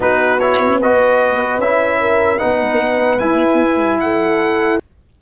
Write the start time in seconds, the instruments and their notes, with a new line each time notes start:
0.00 tuba B3, trombone D#4, horn F#4, trumpet B4
0.39 trombone E4, trumpet C#5
0.80 trombone F#4, horn B4, trumpet D#5
1.58 tuba C#4, trombone E4, trumpet E5
2.00 horn A#4
2.38 tuba B3, trombone D#4, horn B4, trumpet F#5
3.19 trombone E4, tuba E4, trumpet G#5
4.00 horn A4, trumpet F#5